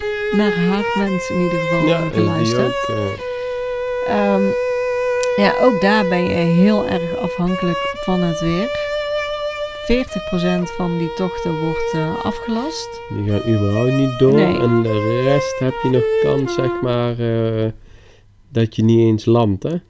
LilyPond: \new Staff \with { instrumentName = "violin" } { \time 4/4 \tempo 4 = 113 gis'4. ais'8 c''2 | cis''2 b'2~ | b'1~ | b'2 cis''4 d''4~ |
d''2. dis''4 | ais'1~ | ais'4 dis''2 f'4 | c''4. ais'8 a'4 f'4 | }